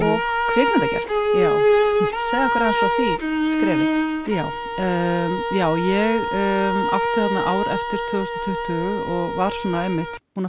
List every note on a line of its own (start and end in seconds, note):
0.00 1.06 A#4
1.08 2.12 G#4
2.12 3.19 A#4
3.19 4.27 D#4
4.30 10.17 A#4